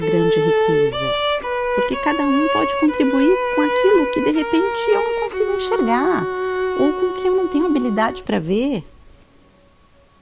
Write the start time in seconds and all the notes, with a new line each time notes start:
0.00 A4
0.91 D5
1.43 B4
1.92 C#5
2.88 B4
4.33 A#4
5.32 F#4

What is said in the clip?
grande riqueza, porque cada um pode contribuir com aquilo que de repente eu não consigo enxergar ou com que eu não tenho habilidade para ver.